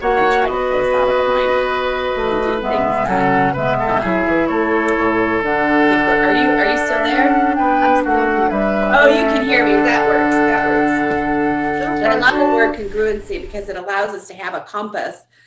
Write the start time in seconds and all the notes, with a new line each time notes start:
0.00 A#3 F#4 C#5 F#5
0.47 B3 B4 D#5
2.15 A3
2.60 G#3 B3 E5
3.06 F#3 C#4 A4 F#5
3.52 G#3 B3 B4 E5
3.79 A4
4.00 F#3 E4 G#4
4.26 E3
4.47 A3 A4 C#5
4.97 A2
5.42 D3 D4 F#5
6.60 D4
6.86 E5
7.07 C#4 F#5
7.54 B3 B4 G5
8.03 A3 F#4 F#5
8.49 G3 B4 E5
8.99 A3 C#4 A4
9.45 D3 D4 F#5
12.27 D4 F#4 A5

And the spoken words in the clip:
and try to pull us out of alignment yeah. and do things that um, I think we're. Are you are you still there? I'm still here. Oh, you can hear me. That works. That works. Yeah. I love the word congruency because it allows us to have a compass